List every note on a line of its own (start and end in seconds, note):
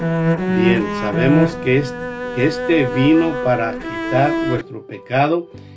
0.00 0.38 E3
0.38 0.76 F#3
0.78 1.13 G#3
1.13 1.50 E3
1.50 3.80 B3
3.81 4.58 E4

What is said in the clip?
Bien, sabemos que este, que este vino para quitar vuestro pecado